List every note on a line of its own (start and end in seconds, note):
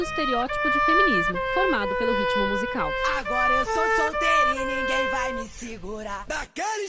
0.00 0.44 D#5
0.48 1.34 D5
1.34 1.78 C5
1.80 2.77 B4
2.77 3.22 C5
3.24 3.66 D5
3.66 4.10 A4
4.12 4.55 D5
4.55 5.44 C5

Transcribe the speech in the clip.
estereótipo de feminismo, formado pelo ritmo musical. Agora eu sou solteira e ninguém vai me segurar. Daquele